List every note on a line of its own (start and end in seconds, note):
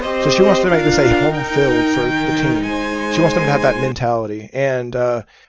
0.00 0.69 C4
0.00 0.68 G4
0.00 0.65 C5
0.00 0.66 D#5
0.67 1.31 D4
0.67 1.32 F4
0.67 2.63 A#4
0.67 1.32 F5
1.31 1.96 D#4
1.31 3.92 D#4
1.31 2.62 G5
1.96 2.61 D#3
2.62 3.92 G#3
2.62 3.92 C5
2.62 3.92 G#5